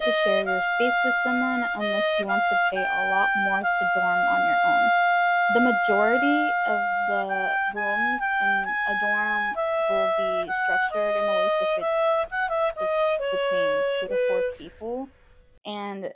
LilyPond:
\new Staff \with { instrumentName = "clarinet" } { \time 4/4 \tempo 4 = 132 dis''4 f''2. | dis''4 f''4 g''2 | f''1~ | f''1 |
g''4 gis''4 g''4 gis''4~ | gis''4 e''2 fis''4 | dis''2 e''4 fis''8 e''8 | dis''4 cis''2 b'4 | }